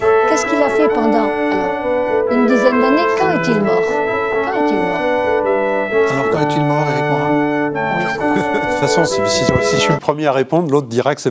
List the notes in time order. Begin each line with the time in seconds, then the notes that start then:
0.00 A3 A4 C#5 E5
0.21 B3 B4
0.44 C#4 E4 A4
0.65 C#4
0.72 A3
0.80 E4
0.88 D4 F#5
1.60 C#4
1.80 B3 B4
2.09 A3
2.26 G#3 E4 E5
2.49 D5
2.72 A3 C5
2.92 A4
3.16 E3 B4
3.44 G#4
3.63 A3 A4 E5
3.87 B3 D4
4.06 C#4 E4
4.32 A3 C#4
4.52 D4 F#5
4.79 C#4
4.98 B3 B4
5.24 A3
5.43 G3 E5
5.88 A3 C#4 A4
6.36 D3 D4 F#5
7.26 D4
7.71 A3 C#4 G5
8.19 D4 F#5
8.42 C#4
8.63 B3 B4
8.85 A3
9.09 G3 E4 E5
9.33 F#3
9.55 G#3
9.78 D4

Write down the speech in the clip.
Qu'est-ce qu'il a fait pendant, alors, une dizaine d'années? Quand est-il mort? Quand est-il mort? Alors, quand est-il mort, Éric Morin? On le sait pas. De toute façon, si, si, je suis le premier à répondre, l'autre dira que c'est